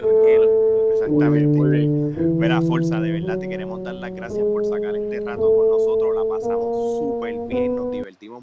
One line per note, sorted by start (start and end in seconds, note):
0.01 1.07 A3
1.07 2.14 D3
2.16 3.21 E3
3.21 4.28 F#3
4.29 5.36 G#3
5.36 6.42 A3
6.42 7.49 A#3
7.50 8.04 B3